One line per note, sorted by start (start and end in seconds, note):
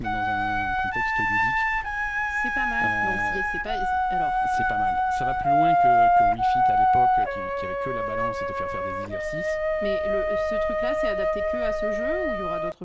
0.03 0.91 F#5
0.91 1.82 A5
1.83 3.65 G#5
3.66 5.43 F#5
5.43 6.34 F5
6.36 7.25 F#5
7.25 9.07 C#5
9.09 12.72 D#5